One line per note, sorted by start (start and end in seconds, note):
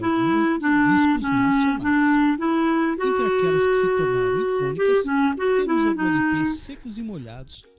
0.00 0.59 E4
0.60 1.19 D4
1.20 1.79 C#4
1.81 2.38 D4
2.38 2.97 E4
2.97 4.75 F#4
4.76 5.04 G4
5.04 5.33 C#4
5.37 5.65 F#4
5.65 5.95 E4
5.95 6.54 D#4